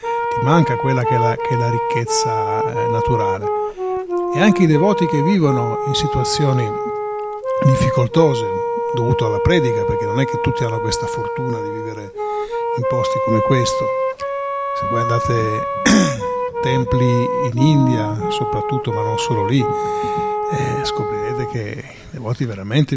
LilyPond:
\new Staff \with { instrumentName = "saxophone" } { \time 4/4 \tempo 4 = 89 ais'4. a'8 ais'4 a'4 | ais'4 gis'8 fis'8 f'4 ais'4 | gis'2. c''4 | ais'1~ |
ais'2 gis'8 ais'8 c''4~ | c''4 cis''2. | b'8 ais'8 b'4 dis'4 gis'4 | ais'4 gis'2. | }